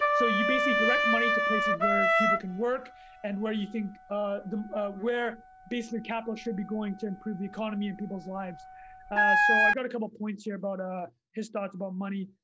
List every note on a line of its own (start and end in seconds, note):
0.00 1.78 D5
1.80 2.39 E5
2.39 9.14 F#5
9.15 9.73 G#5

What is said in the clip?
So you basically direct money to places where people can work and where you think uh, the uh, where basically capital should be going to improve the economy and people's lives. Uh, so I got a couple points here about uh, his thoughts about money.